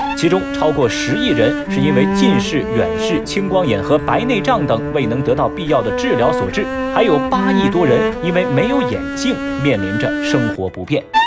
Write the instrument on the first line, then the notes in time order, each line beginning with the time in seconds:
cello
0.00 C#4
0.84 D4
1.66 G3
2.44 A3
3.23 D3
5.68 B3
6.51 C4
7.33 G3
7.72 A3
8.13 B3
8.93 C#4
9.74 D4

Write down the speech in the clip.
其中超过十亿人是因为近视、远视、青光眼和白内障等未能得到必要的治疗所致，还有八亿多人因为没有眼镜面临着生活不便。